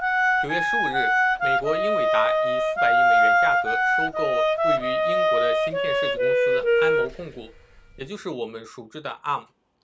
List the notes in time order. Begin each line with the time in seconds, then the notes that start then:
0.00 F#5
0.48 G#5
0.92 F#5
1.39 F5
1.63 D#5
2.75 F5
3.64 F#5
4.13 D#5
4.56 E5
4.79 D#5
5.72 C#5
6.17 B4
6.63 A#4